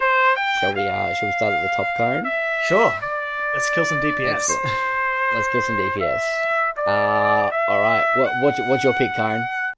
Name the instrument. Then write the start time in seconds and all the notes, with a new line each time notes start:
trumpet
0.00 C5
0.36 G5
0.75 F5
2.24 E5
3.01 D5
4.48 C5
5.99 E5
6.76 D5
7.51 E5
8.25 F#5